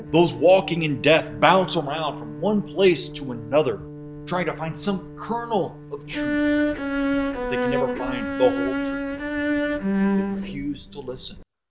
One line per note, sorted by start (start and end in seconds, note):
0.00 6.12 D3
6.14 6.75 D4
6.77 7.34 C#4
7.34 7.95 B3
7.98 9.18 C#4
9.18 9.80 D4
9.80 10.41 G3